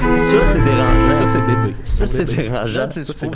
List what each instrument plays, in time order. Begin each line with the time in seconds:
0.00 tuba E3, viola B3, violin G#4, trumpet B4
0.26 viola C4
0.44 viola D4
0.55 tuba A2, viola C4, violin E4, trumpet A4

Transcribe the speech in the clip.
Ça, c'est dérangeant. Ça, c'est bébé. Ça, c'est dérangeant.